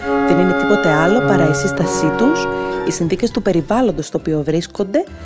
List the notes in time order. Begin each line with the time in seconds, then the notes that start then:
0.00 C#4 G#4 F5
1.18 C#3
1.78 F#3 F#4 A#4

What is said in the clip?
δεν είναι τίποτε άλλο παρά η σύστασή τους, οι συνθήκες του περιβάλλοντος στο οποίο βρίσκονται,